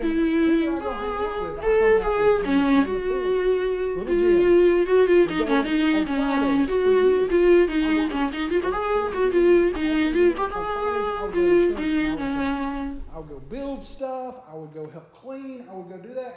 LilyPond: \new Staff \with { instrumentName = "viola" } { \time 4/4 \tempo 4 = 148 e'2 gis'2 | a'4 gis'4 cis'4 fis'4~ | fis'2 f'2 | fis'8 f'8 dis'8 cis'8 dis'4 cis'4~ |
cis'8 fis'4. f'4 dis'4 | cis'8 dis'8 f'16 fis'16 gis'4 fis'8 f'4 | dis'4 f'8 g'8 gis'2 | f'4 dis'4 cis'2 | }